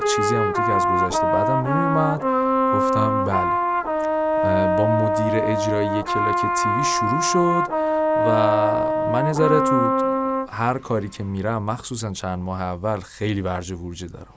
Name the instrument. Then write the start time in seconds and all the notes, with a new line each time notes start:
trombone
0.00 G#4
0.54 F4
1.12 D#4
1.64 C#4
2.19 C4
3.31 F4
3.85 D#4
6.05 F4
7.69 D#4
9.38 C4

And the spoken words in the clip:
چیزی هم بوده که از گذشته بعدم نمیومد. گفتم بله. با مدیر اجرایی کلاک تیوی شروع شد و من نظره تو هر کاری که میرم مخصوصا چند ماه اول خیلی ورج ورجه دارم.